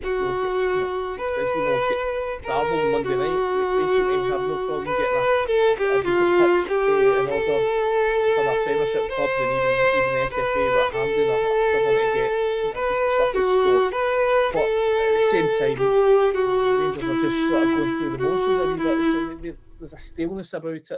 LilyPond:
\new Staff \with { instrumentName = "violin" } { \time 4/4 \tempo 4 = 99 fis'2 b'2 | ais'4 fis'2. | b'4 a'8 g'8 f'4 g'4 | a'2. c''4~ |
c''4 b'4 a'2~ | a'4 b'4 fis'4 b'4 | a'2 g'4 fis'4 | e'2 fis'4 e'4 | }